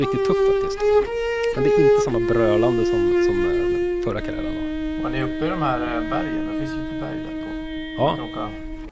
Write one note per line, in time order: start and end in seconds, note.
0.01 0.77 G4
0.77 1.03 G#4
1.06 1.54 A#4
1.54 2.06 G#4
2.10 4.15 F4
4.15 8.85 D#4